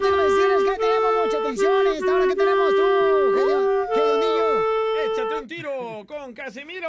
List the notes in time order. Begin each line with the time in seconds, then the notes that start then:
0.00 G4
0.76 A4
1.56 G4
1.98 F#4
2.34 G4
3.87 A4